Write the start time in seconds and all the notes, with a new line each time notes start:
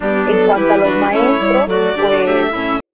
0.00 G3 B3 D4 G4
0.28 F#3 A4
0.55 E3 E4 G4 B4
0.82 D4 F#4
1.10 A3 C#4 E4 C#5
1.39 G3 E4
1.65 F#3 A3 F#4 D5
1.95 D3 D4 G4
2.12 F#4
2.24 A3 G4 E5
2.51 A2 C#4 E4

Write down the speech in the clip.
En cuanto a los maestros, pues